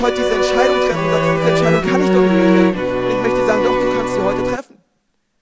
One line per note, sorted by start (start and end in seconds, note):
0.00 0.91 B3
0.00 0.92 F#4
0.00 1.82 B4
0.00 0.92 D5
0.91 1.81 E3
0.91 1.82 G4
0.91 1.38 C#5
1.40 1.62 D5
1.62 1.85 E5
1.82 2.74 F#3
1.82 2.27 F#4
1.82 2.73 A#4
1.82 2.75 C#5
2.29 2.72 E4
2.72 4.56 B2
2.72 4.54 D4
2.72 4.56 F#4
2.72 4.56 B4